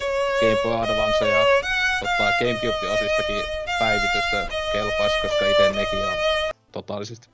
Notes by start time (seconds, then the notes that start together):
0.00 C#5
0.83 D#5
1.22 C#5
1.62 F#5
2.04 F5
2.43 D#5
3.66 F5
4.50 D#5
5.30 D5
5.73 D#5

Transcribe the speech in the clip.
Game Boy Advance ja tota, Gamecube-osistakin päivitystä kelpaisi, koska itse nekin on totaalisesti